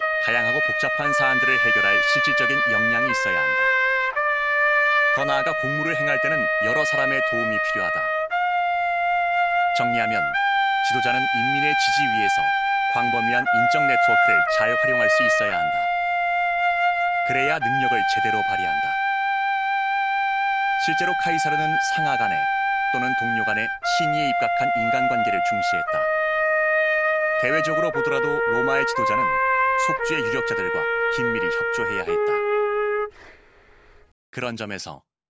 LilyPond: \new Staff \with { instrumentName = "trumpet" } { \time 4/4 \tempo 4 = 58 dis''4 d''2 c''4 | d''4 dis''2. | f''2 g''2~ | g''4 f''4 dis''4 f''4~ |
f''4 g''2.~ | g''2. f''4~ | f''4 dis''2 ais'4 | c''4 ais'2 gis'4 | }